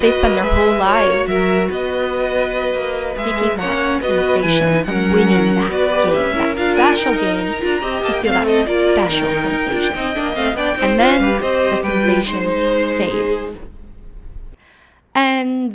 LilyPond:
<<
  \new Staff \with { instrumentName = "violin" } { \time 4/4 \tempo 4 = 142 dis''4 e''4 cis''4 e''4 | dis''2.~ dis''8 e''8~ | e''8 fis''4 dis''4 gis''4 fis''8~ | fis''4. d''4 e''4 f''8 |
gis''8 g''8 dis''8 ais''4. a''16 g''16 f''8 | dis''8 d''4 g''2~ g''8~ | g''8 f''8 g''4 f''4 dis''4 | g''4 c''2. | }
  \new Staff \with { instrumentName = "violin" } { \time 4/4 b'2 cis''4 ais'4 | b'1~ | b'8 cis''4 b'2 ais'8~ | ais'4. b'4. ais'4~ |
ais'2~ ais'8 dis''4 f''8 | a'8 ais'2. dis''8~ | dis''4 d''8 c''4 b'8 c''4 | b'4 c''2 gis'4 | }
  \new Staff \with { instrumentName = "viola" } { \time 4/4 fis'4 gis'4 fis'2~ | fis'2.~ fis'8 gis'8~ | gis'8 cis'4 fis'4 e'8 dis'8 cis'8~ | cis'4. fis'8 g'4 e'8 f'8~ |
f'8 dis'4. f'8 g'4 c'8~ | c'8 f'4 dis'4. f'8 dis'8 | d'8 c'8 d'8 dis'8 f'8 g'4.~ | g'8 f'8 dis'2. | }
  \new Staff \with { instrumentName = "cello" } { \time 4/4 b8 ais8 gis4 ais4 fis4 | b2~ b8 ais4 gis8~ | gis8 ais4 b4 e4 fis8~ | fis4. b4 cis'4 d'8~ |
d'8 dis'4. d'8 c'8 ais8 a8~ | a8 ais4 dis4 dis'8 d'8 c'8 | ais8 a8 b8 c'8 d'8 g8 c'4 | g4 gis2. | }
>>